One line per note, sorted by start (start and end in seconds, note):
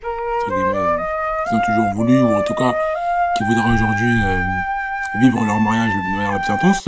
0.02 0.49 A#4
0.49 0.73 C5
0.73 0.97 D5
0.97 1.45 D#5
1.45 1.93 F5
1.98 2.46 D5
2.46 2.94 D#5
2.94 3.39 F5
3.39 5.34 G5
5.34 6.31 A5
6.31 6.80 G5